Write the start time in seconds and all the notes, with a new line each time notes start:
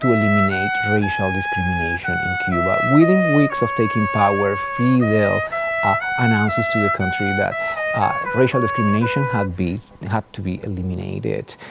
0.00 E5
0.50 F#5
1.01 G#5
2.02 F#5
2.51 E5
3.00 D#5
3.49 C#5
4.99 D#5
5.51 E5
6.00 F#5
6.47 E5
7.00 F#5
7.50 E5
7.75 D#5
8.01 C#5
8.25 B4
8.52 C#5
9.01 B4